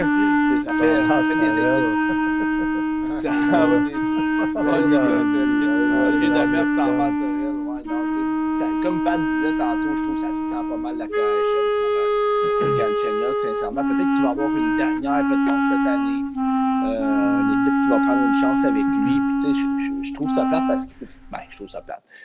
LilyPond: \new Staff \with { instrumentName = "clarinet" } { \time 4/4 \tempo 4 = 92 d'4 dis'2.~ | dis'4 d'4 dis'4 d'4~ | d'1 | dis'1~ |
dis'4 gis'2.~ | gis'4 cis'4 dis'4 cis'4~ | cis'4 c'4 cis'2~ | cis'2. c'4 | }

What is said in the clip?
ça, ça, fait, ça fait des équipes. ça va des. Olivier Demers s'en va à Sorel. Ouais, non, ça, comme Pat disait tantôt, je trouve que ça sent pas mal la KHL pour, euh, pour Galchenyuk, sincèrement. Peut-être qu'il va avoir une dernière peut-être cette année. Euh, Une mm. équipe qui va prendre une chance avec lui. Puis, tu sais, je, je, trouve ça plate parce que. Ben, je trouve ça plate.